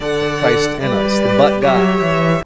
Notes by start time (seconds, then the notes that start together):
0.00 D3 A4 D5 F#5
0.80 G3 G4 B4 D5
1.61 F#3 C#5 E5
2.01 E3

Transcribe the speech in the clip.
of Christ in us, the but God